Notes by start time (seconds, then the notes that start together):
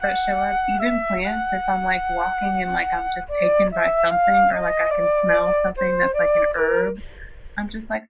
0.00 F#5
0.79 E5
1.23 F#5
3.28 D5
3.71 E5
4.10 F5
4.51 D#5
4.90 D5
5.76 C5
6.13 D5
6.55 A#4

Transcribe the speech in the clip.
that show up, even plants. If I'm like walking and like I'm just taken by something or like I can smell something that's like an herb I'm just like,